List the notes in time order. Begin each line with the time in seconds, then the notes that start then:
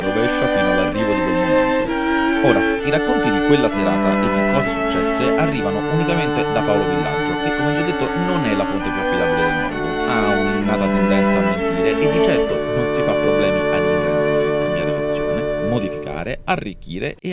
0.00 B3 D4 D5 G5
0.92 C4 D#4 C5 A5
1.85 C#4 E4 A#4 G5
2.34 A4
2.78 D4 F#5
3.69 G3 B4 E5
4.62 A3 C#4 A4
5.54 D3 D4 F#5
7.40 D4
7.86 C#4
8.79 B3 B4 G5
9.69 A3 F#4 F#5
10.63 G3 B4 E5
11.54 A3 C#4 A4
12.03 D5
12.46 D3 A3 F#4